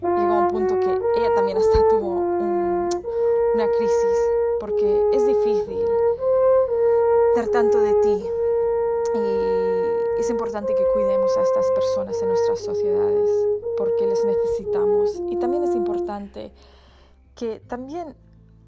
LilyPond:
\new Staff \with { instrumentName = "horn" } { \time 4/4 \tempo 4 = 119 f'4 fis'4 ais'4 a'4 | f'2 ais'2~ | ais'4~ ais'16 gis'2 ais'8.~ | ais'16 c''4 ais'4. gis'4~ gis'16~ |
gis'16 ais'2.~ ais'8.~ | ais'4 c''2. | ais'4 gis'2 ais'4~ | ais'4 gis'4 f'2 | }